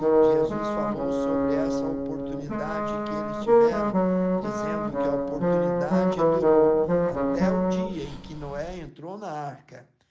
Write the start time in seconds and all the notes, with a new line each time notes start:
0.00 D#3
0.49 G#3
0.95 C#3
2.49 G#3
3.45 A#3
3.71 G#3
3.92 F#3
4.42 G#3
4.90 C#3
5.39 F3
5.89 F#3
6.16 E3
6.40 D#3
6.87 F3
7.13 C#3
7.39 F#3